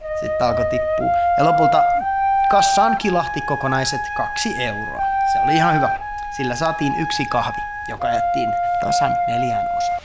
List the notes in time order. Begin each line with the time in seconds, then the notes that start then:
0.00 D#5
1.00 F5
1.99 G5
3.00 G#5
4.97 G5
5.98 G#5
7.98 F5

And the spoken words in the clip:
Sitten alkoi tippua. Ja lopulta kassaan kilahti kokonaiset kaksi euroa. Se oli ihan hyvä. Sillä saatiin yksi kahvi, joka jättiin tasan neljään osaan.